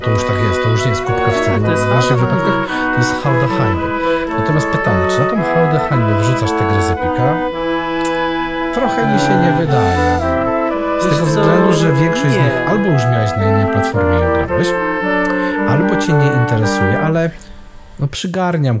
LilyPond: <<
  \new Staff \with { instrumentName = "flute" } { \time 4/4 \tempo 4 = 112 dis''4. e''8 fis''8 e''8 dis''4 | cis''4 b'2. | cis''4 dis''4 e''2 | fis''2 gis''2~ |
gis''8 g''4. fis''4 e''4 | d''4 c''4 b'2 | e''2 d''4 c''4 | d''8 c''8 ais'4 a'4 ais'4 | }
  \new Staff \with { instrumentName = "oboe" } { \time 4/4 b'2 cis''4 b'4 | ais'4 fis'4 gis'8 a'8 b'4 | a'2 gis'8. a'16 b'4 | cis''4 b'2.~ |
b'2 a'4 g'8 a'8 | b'4 a'4 gis'2~ | gis'4 a'8 g'8 f'8 g'8 a'4~ | a'4. g'8 fis'4 g'4 | }
  \new Staff \with { instrumentName = "clarinet" } { \time 4/4 fis'1~ | fis'8 e'8 dis'4 e'2~ | e'4 fis'4 b4 e'4~ | e'4 dis'4 e'2~ |
e'4 d'4 c'8 d'8 e'4~ | e'1 | b4 c'4 d'8 e'8 f'8 dis'8 | d'1 | }
  \new Staff \with { instrumentName = "bassoon" } { \time 4/4 b,2 ais,4 b,4 | fis4 b,4 e8 fis8 gis8 e8 | a8 gis8 fis4 e4 gis4 | a4 b4 e2 |
e'4 e4 a8 b8 c'4 | gis4 a4 e2~ | e4 a4 ais4 f4 | fis4 g4 d4 g4 | }
>>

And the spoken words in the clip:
to już tak jest, to już nie jest kubka Tak, wstydu. jest w naszych wypadkach hańby. to jest hałda hańby. Natomiast pytanie, czy na tą hałdę hańby wrzucasz te gry z Epika? Trochę mi się nie wydaje. No. Z Wiesz tego co? względu, że większość z Nie. nich albo już miałeś na innej platformie i ograłeś, albo cię nie interesuje, ale no przygarniam